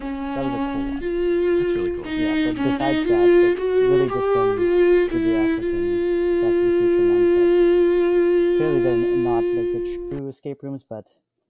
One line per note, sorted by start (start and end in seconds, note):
0.00 1.01 C#4
1.01 2.03 F4
2.04 2.55 D#4
2.56 2.79 C#4
2.79 3.04 D#4
3.04 3.55 F4
3.57 4.08 F#4
4.09 4.57 G4
4.57 5.08 F4
5.10 5.60 E4
5.60 10.18 F4